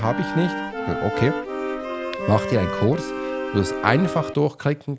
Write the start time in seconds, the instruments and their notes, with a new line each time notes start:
0.00 bassoon G3, clarinet D4 G5, violin A#4
0.70 clarinet C4 F5, violin A4
0.77 bassoon A3
1.09 bassoon B3, clarinet D4
1.44 bassoon C4, clarinet D#4 D#5, violin G4
1.83 clarinet F4, violin C5
2.16 bassoon G3, clarinet G4 D5
2.52 violin B4
2.89 bassoon C4, clarinet D#4 C5, violin G4
3.65 clarinet D#5